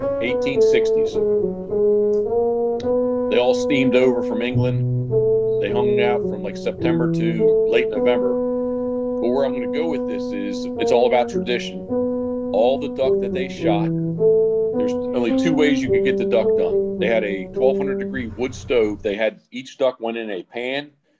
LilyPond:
\new Staff \with { instrumentName = "tuba" } { \time 4/4 \tempo 4 = 106 cis'8 b8 a4 gis8 fis8 gis4 | ais4 b2. | b,4 a4 gis4 fis4 | e4 a4 b2~ |
b2. ais4 | fis4 b2 g8 fis8 | e4 a4 b4 c'4 | g4 a8 g8 fis4 g4 | }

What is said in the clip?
1860s. They all steamed over from England. They hung out from like September to late November. But where I'm going to go with this is it's all about tradition. All the duck that they shot, there's only two ways you could get the duck done. They had a 1200 degree wood stove. They had each duck went in a pan.